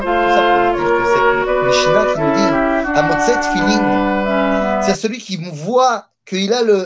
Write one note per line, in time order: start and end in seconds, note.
0.00 0.74 A3
0.00 1.08 F4
0.00 0.71 C5
0.00 0.73 F5
0.73 1.45 A#3
0.73 1.46 A#4
0.73 1.43 C#5
1.09 2.15 F#4
1.45 2.16 B3
1.45 2.17 B4
1.45 2.14 D5
2.14 2.84 C#4
2.14 2.86 E4
2.14 2.51 A4
2.14 2.85 E5
2.51 2.82 G4
2.82 3.55 D4
2.82 4.26 D4
2.82 3.53 F#4
2.82 4.24 F#5
3.55 4.95 G3
3.55 4.95 B4
4.24 4.60 C#4
4.24 4.95 E5
4.60 4.95 B3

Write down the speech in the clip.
tout ça pour nous dire que cette Mishnah qui nous dit Hamotzet Filin, c'est celui qui voit qu'il a